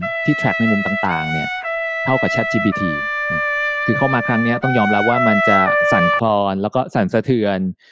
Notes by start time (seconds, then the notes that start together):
0.01 E5
1.09 F#5
1.63 E5
2.71 D5
4.61 F#5
5.14 E5
5.66 D5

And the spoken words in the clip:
ที่ track ในมุมต่างๆ เนี่ย เท่ากับ Chat GPT นะคือเข้ามาครั้งนี้ต้องยอมรับว่ามันจะสั่นคลอน แล้วก็สั่นสะเทือน